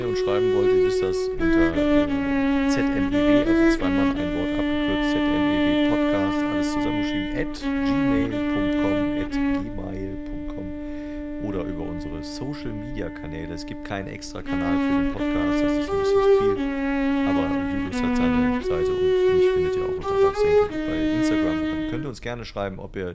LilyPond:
\new Staff \with { instrumentName = "viola" } { \time 4/4 \tempo 4 = 87 fis'2 e'8 d'8 cis'4~ | cis'8 d'8 e'8 cis'8 d'2~ | d'2. cis'4 | d'4. cis'8 d'2~ |
d'1~ | d'4 cis'4 d'4 g'4 | cis'2 b4 fis'4~ | fis'4 g'8 gis'8 dis'2 | }